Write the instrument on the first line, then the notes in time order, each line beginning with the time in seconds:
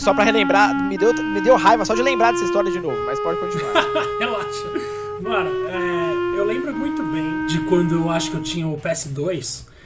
clarinet
0.01 C#4
0.94 D#4
1.90 F4
2.85 G#4
5.21 F#4
5.71 F4
6.68 D#4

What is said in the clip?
Só para relembrar, me deu, me deu raiva só de lembrar dessa história de novo, mas pode continuar. Relaxa. Mano, é, eu lembro muito bem de quando eu acho que eu tinha o PS2,